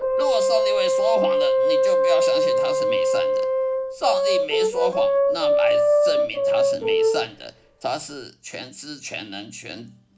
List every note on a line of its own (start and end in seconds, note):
0.00 3.98 C5
4.01 4.47 C#5
4.49 4.72 A4
4.72 4.92 B4
4.92 5.38 C#5
5.38 6.32 D5
6.33 6.80 C#5
6.81 7.28 A4